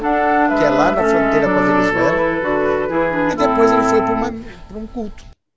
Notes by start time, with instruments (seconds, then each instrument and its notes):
0.00 clarinet D4, bassoon D4, oboe A4, flute F#5
0.48 bassoon G#3, oboe B4, flute E5
0.96 bassoon A3, clarinet C#4, oboe A4
1.19 bassoon G#3
1.43 bassoon F#3, clarinet D4, flute D5
1.93 bassoon E3, clarinet E4, flute C#5
2.17 flute B4
2.41 bassoon D3, clarinet F#4
2.89 bassoon E3, clarinet E4, oboe G#4
3.12 clarinet D4
3.35 bassoon A2, clarinet C4, oboe E4, flute A4